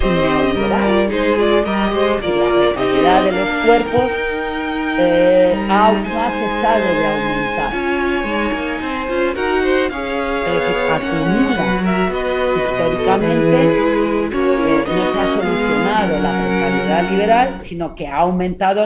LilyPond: <<
  \new Staff \with { instrumentName = "violin" } { \time 4/4 \tempo 4 = 109 dis''4. d''8 c''8 d''8 dis''4 | d''4 dis''4 f''4 g''4~ | g''2 ais''4 gis''4~ | gis''1~ |
gis''4 fis''4 f''2 | fis''4. e''8 dis''2 | b'2 cis''4 dis''4 | f''4 fis''2. | }
  \new Staff \with { instrumentName = "violin" } { \time 4/4 c''4 ais'4 gis'4 ais'8 c''8 | ais'4 g'4 ais'2~ | ais'2. c''4~ | c''2 cis''2 |
c''4 ais'8 c''8 cis''2~ | cis''4 b'8 ais'8 b'4. a'8 | gis'2 cis'4 fis'4 | gis'4 ais'2. | }
  \new Staff \with { instrumentName = "viola" } { \time 4/4 g'4. f'8 dis'8 f'8 g'4 | f'4 dis'4 d'4 dis'4~ | dis'1~ | dis'2 f'4 dis'4~ |
dis'8 f'8 fis'4 gis'2 | cis'4 fis'2. | e'2 fis'8 e'8 dis'8 cis'8 | b4 cis'2. | }
  \new Staff \with { instrumentName = "cello" } { \time 4/4 c'4 g4 gis4 g8 gis8 | ais4 c'4 ais4 dis'4~ | dis'2 g4 gis4~ | gis2 cis'4 gis8 ais8 |
c'8 cis'8 dis'4 cis'4 b4 | ais8 gis8 fis4 b4 b,4 | e4 gis4 ais4 b8 ais8 | gis4 fis2. | }
>>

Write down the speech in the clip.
y neoliberal, es decir, la precariedad de los cuerpos eh, no ha cesado de aumentar. Es decir, acumula históricamente, eh, no se ha solucionado la precariedad liberal, sino que ha aumentado